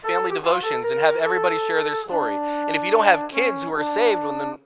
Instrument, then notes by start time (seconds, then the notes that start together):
trombone
0.03 A4
0.30 G4
0.44 F4
0.62 A4
0.83 A#4
1.23 A4
2.10 D4
3.31 C#4
3.76 D4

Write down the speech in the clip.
family devotions and have everybody share their story. And if you don't have kids who are saved, well, then